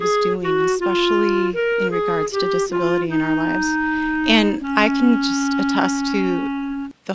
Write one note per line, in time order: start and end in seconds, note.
0.00 0.36 G#4
0.42 0.79 F#4
0.79 1.53 F4
1.53 1.90 A#4
1.90 2.29 G#4
2.31 2.69 G4
2.69 3.07 F4
3.07 4.60 D#4
4.60 6.90 C#4